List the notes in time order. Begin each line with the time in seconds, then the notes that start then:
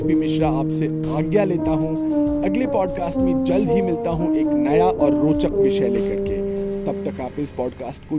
0.00 D#3
1.57 D#4
2.10 D4
2.63 C#4
3.14 C4
3.66 A#3
4.18 D#4
4.44 D4
4.69 A3
4.98 D4
5.51 G3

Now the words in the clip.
पी मिश्रा आपसे आज्ञा लेता हूँ। अगले पॉडकास्ट में जल्द ही मिलता हूँ एक नया और रोचक विषय लेकर के। तब तक आप इस पॉडकास्ट को